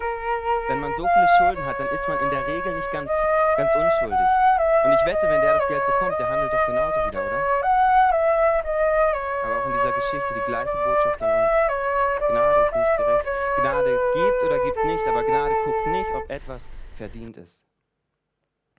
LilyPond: \new Staff \with { instrumentName = "flute" } { \time 4/4 \tempo 4 = 118 ais'2 f''4 cis''4~ | cis''2 dis''4 e''4 | fis''4 e''4 dis''4 cis''4 | dis''2 cis''4 fis''4 |
e''4 dis''4 cis''2~ | cis''4 d''4 e''4 cis''4 | d''4 e''8 d''8 cis''4 b'4~ | b'4 a'2. | }